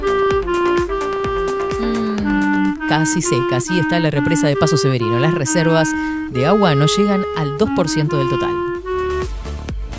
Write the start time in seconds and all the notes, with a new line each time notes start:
0.01 G4
0.44 F4
0.87 G4
2.22 D4
2.77 D#4
3.21 F4
3.64 D#4
4.12 D4
4.51 G4
4.98 F4
5.42 D#4
6.31 G#4
7.61 C#4
7.82 D#4
8.06 F4
8.82 F#4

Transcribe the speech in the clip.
Mm, casi seca, así está la represa de Paso Severino. Las reservas de agua no llegan al 2% del total.